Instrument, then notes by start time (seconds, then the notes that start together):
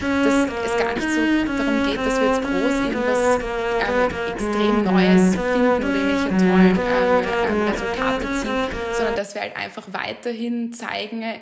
cello
0.00 C#4
0.48 A#3
0.99 D#4
1.46 C#4
1.95 C4
2.42 C#4
2.93 B3
3.40 A#3
3.86 B3
4.11 A#3
4.39 G#3
4.84 F#3
5.36 B3
5.82 C#4
6.29 F#3
6.75 B3
7.23 A#3
7.48 G#3
7.76 A#3
7.97 C4
8.22 C#4
8.46 C4
8.72 A#3